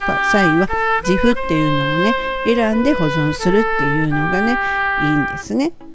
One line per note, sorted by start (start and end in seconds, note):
0.00 0.67 G4
0.68 1.02 A4
1.03 1.35 B4
1.35 2.71 C5
2.71 3.39 B4
3.39 4.07 A4
4.10 5.44 G4